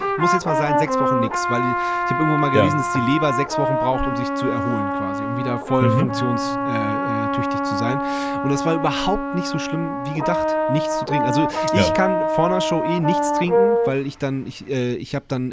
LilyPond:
\new Staff \with { instrumentName = "trombone" } { \time 4/4 \tempo 4 = 138 g'8 f'8 dis'8 d'8 c'4 f'4~ | f'1 | dis'4 cis'2.~ | cis'4 c'4 cis'2~ |
cis'1~ | cis'2.~ cis'8 dis'8~ | dis'4. d'4 dis'4.~ | dis'2 d'4 ais4 | }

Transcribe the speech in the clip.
muss jetzt mal sein, sechs Wochen nix, weil ich, ich habe irgendwo mal Ja. gelesen, dass die Leber sechs Wochen braucht, um sich zu erholen quasi, um wieder voll Mhm. funktionstüchtig zu sein. Und das war überhaupt nicht so schlimm wie gedacht, nichts zu trinken. Also ich Ja. kann vor einer Show eh nichts trinken, weil ich dann, ich, äh, ich habe dann